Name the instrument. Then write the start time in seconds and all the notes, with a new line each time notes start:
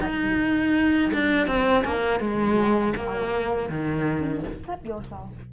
cello
0.00 D#4
1.13 D4
1.47 C4
1.85 A#3
2.19 G#3
2.96 A#3
3.69 D#3